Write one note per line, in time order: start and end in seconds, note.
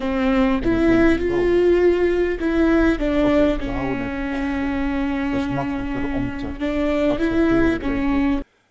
0.00 0.60 C4
0.63 1.18 E4
1.18 2.38 F4
2.39 2.98 E4
2.98 3.58 D4
3.59 6.59 C#4
6.59 7.18 D4
7.18 7.78 E4
7.81 8.41 C#4